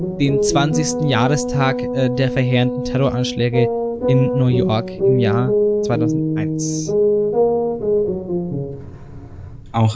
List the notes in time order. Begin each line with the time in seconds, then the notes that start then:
0.00 F#3
0.27 G#3
0.49 E3
0.69 B3
3.52 A#3
4.01 B3
4.51 F#3
4.99 G3
5.45 G#3
5.91 D#3
6.87 G#3
7.32 A#3
7.81 G#3
8.06 F#3
8.27 F3
8.50 C#3